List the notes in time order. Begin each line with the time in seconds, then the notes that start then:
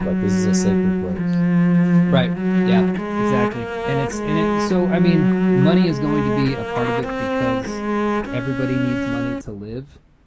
0.00 F#3
1.18 F3
2.35 F#3
2.97 G#3
3.51 A#3
4.11 G#3
4.72 F#3
5.88 G#3
6.48 A#3
7.03 C4
7.65 G#3
8.25 C#4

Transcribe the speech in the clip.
Like this is a sacred place. Right. Yeah. Exactly. And it's and it. So I mean, money is going to be a part of it because everybody needs money to live.